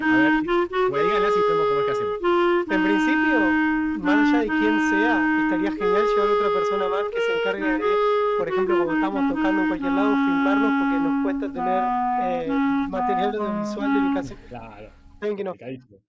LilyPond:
\new Staff \with { instrumentName = "clarinet" } { \time 4/4 \tempo 4 = 135 dis'4 f'8 fis'8 gis'2~ | gis'4 f'4 dis'2~ | dis'4 d'4 dis'2~ | dis'4 gis'2. |
ais'4 dis'8 gis'4. fis'8 f'8 | dis'8 cis'8 dis'4 cis'2~ | cis'2 b2 | cis'4 b4 gis4 cis'4 | }